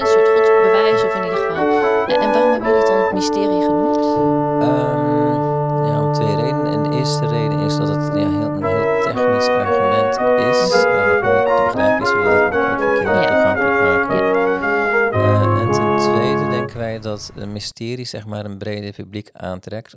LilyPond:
<<
  \new Staff \with { instrumentName = "trumpet" } { \time 4/4 \tempo 4 = 115 e''2. fis''4 | gis''4 a''4 fis''2~ | fis''1~ | fis''1~ |
fis''8 e''4 dis''4 cis''4 dis''8~ | dis''8 f''4 fis''8 ais''8 gis''8 f''4 | fis''8 gis''8 fis''4 f''4 dis''8 f''16 fis''16 | f''4 dis''8 cis''2~ cis''8 | }
  \new Staff \with { instrumentName = "horn" } { \time 4/4 cis''2. a'4 | b'4 cis''4 a'2~ | a'1~ | a'1~ |
a'8 ais'4 b'4 cis''4 b'8~ | b'4. cis''4 dis''8 gis'4 | ais'16 cis''16 b'8 cis''8 dis''8 gis'4 ais'4 | gis'4 fis'8 f'2~ f'8 | }
  \new Staff \with { instrumentName = "trombone" } { \time 4/4 a'2~ a'8 g'8 fis'8 e'8 | d'4 e'4 d'2~ | d'1~ | d'1~ |
d'8 e'4 fis'2~ fis'8~ | fis'8 gis'4 fis'8 f'8 dis'8 f'8 dis'8 | cis'4 dis'4 cis'2~ | cis'8 ais8 c'4 gis2 | }
  \new Staff \with { instrumentName = "tuba" } { \time 4/4 a2. d'8 cis'8 | b4 a4 d'2 | d1~ | d2.~ d8 d'8~ |
d'8 cis'4 b4 ais4 b8~ | b8 ais8 gis8 ais4 c'8 cis'8 b8 | ais8 gis8 ais8 c'8 cis'4 fis4 | gis4 gis,4 cis2 | }
>>